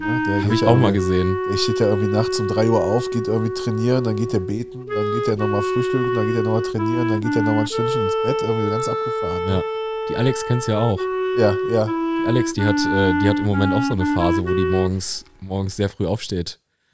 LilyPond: \new Staff \with { instrumentName = "clarinet" } { \time 4/4 \tempo 4 = 129 dis'4 e'4 fis'2~ | fis'1~ | fis'2~ fis'8 gis'4 fis'8~ | fis'2~ fis'8 e'4 d'8~ |
d'8 a'2.~ a'8~ | a'2.~ a'8 fis'8~ | fis'4. e'4. d'4~ | d'4 cis'4 d'8 e'8 fis'4 | }